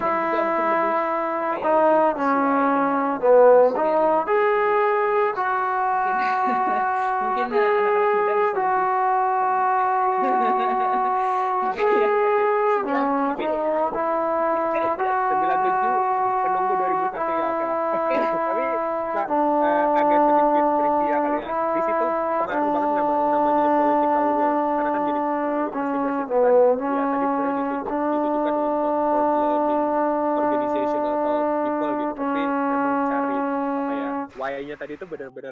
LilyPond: \new Staff \with { instrumentName = "trombone" } { \time 4/4 \tempo 4 = 56 e'4. dis'8 cis'4 b8 dis'8 | gis'4 fis'2 gis'4 | fis'2. gis'4 | cis'8 dis'8 e'4 fis'2 |
e'2 d'2 | e'4 d'2. | cis'8 b8 cis'4 d'2~ | d'2 cis'2 | }